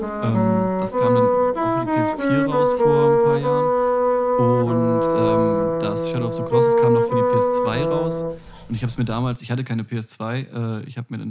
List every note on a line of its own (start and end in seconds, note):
0.00 0.31 G#3
0.32 0.91 F#3
0.91 1.52 B3
1.55 1.85 E4
1.85 2.16 D#4
2.17 2.48 C#4
2.50 2.78 B3
2.78 3.39 A#3
3.41 4.65 B3
4.65 6.49 E3
6.49 7.08 A#3
7.08 7.70 B3
7.72 8.33 E3